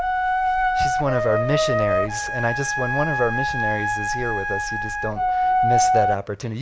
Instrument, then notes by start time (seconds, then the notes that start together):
flute
0.00 F#5
1.05 D#5
2.07 G#5
5.13 F#5